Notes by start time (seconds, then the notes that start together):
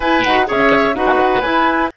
0.00 E4 B4 G#5
0.24 D#4 F#4 F#5
0.46 C#4 G#4 C#5 E5
0.94 D#4 F#4 B4 F#5
1.41 E4 G#5